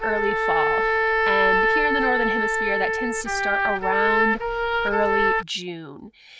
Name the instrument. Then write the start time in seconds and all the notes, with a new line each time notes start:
oboe
0.00 A4
3.25 G4
3.82 A4
4.39 A#4
4.91 A4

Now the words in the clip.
early fall. And here in the Northern Hemisphere, that tends to start around early June.